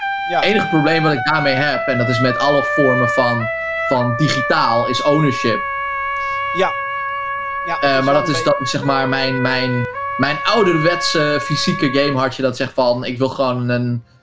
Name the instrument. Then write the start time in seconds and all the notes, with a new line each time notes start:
trumpet
0.00 G5
1.14 F#5
1.72 E5
2.29 D5
3.40 E5
3.99 D5
4.55 C#5
8.81 B4
9.93 C#5